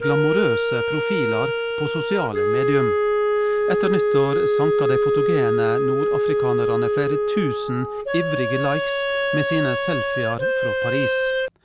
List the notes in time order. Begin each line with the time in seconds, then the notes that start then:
0.00 A#4
2.32 G#4
8.05 C#5
10.38 C5